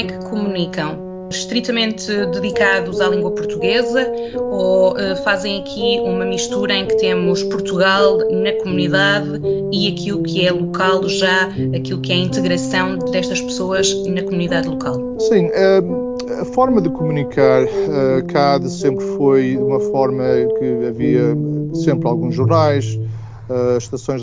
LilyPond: \new Staff \with { instrumentName = "tuba" } { \time 4/4 \tempo 4 = 83 fis2. b8 ais8 | gis4 ais4 b4 cis'4 | ais4 b8 a8 g4 a4 | d4 g8 f8 e8 f8 g4 |
c4 c'4 b4 g4 | c'8 b8 a4 b4 c'8 b8 | a8 g8 f4 g4 gis4 | a4 d4 e4 a,4 | }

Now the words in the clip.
é que comunicam? Estritamente dedicados à língua portuguesa ou uh, fazem aqui uma mistura em que temos Portugal na comunidade e aquilo que é local, já aquilo que é a integração destas pessoas na comunidade local? Sim, eh, a forma de comunicar uh, cá de sempre foi de uma forma que havia sempre alguns jornais, uh, estações